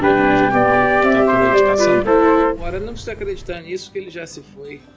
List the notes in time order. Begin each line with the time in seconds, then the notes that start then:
0.00 G3 D4 B4 G5
0.50 B3 G4 D5
1.02 C4 E5
1.26 C5
1.51 G3 D5
1.78 F4 B4
2.04 A3 E4 A4 C5